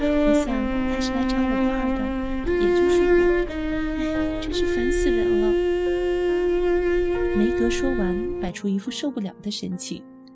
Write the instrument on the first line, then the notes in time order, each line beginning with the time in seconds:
viola
0.00 D4
0.46 C4
2.46 F4
3.48 D#4
4.51 F4